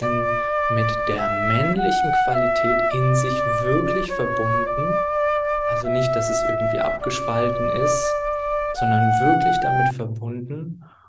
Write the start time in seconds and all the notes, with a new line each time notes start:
0.01 D5
1.17 E5
1.76 F#5
2.33 E5
2.90 D5
4.08 C#5
4.66 D5
5.83 E5
7.00 D5
8.74 F#5
9.61 G5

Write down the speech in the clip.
denn mit der männlichen Qualität in sich wirklich verbunden? Also nicht, dass es irgendwie abgespalten ist, sondern wirklich damit verbunden